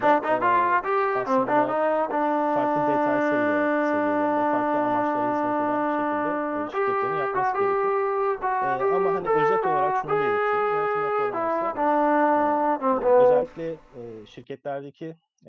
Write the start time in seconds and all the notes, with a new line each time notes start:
0.01 D4
0.23 D#4
0.41 F4
0.84 G4
1.26 C4
1.48 D4
1.67 D#4
2.10 D4
6.72 G4
7.34 F#4
7.54 G4
8.42 F#4
8.79 G4
9.25 A4
9.62 F#4
10.08 G#4
11.33 E4
11.76 D4
12.80 C4
13.02 B3